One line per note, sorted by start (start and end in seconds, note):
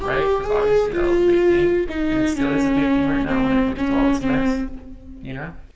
0.00 0.44 G4
0.44 0.91 G#4
0.92 1.86 F4
1.89 2.35 D#4
2.35 3.27 C#4
3.27 3.74 C4
3.76 4.20 C#4
4.20 4.67 C4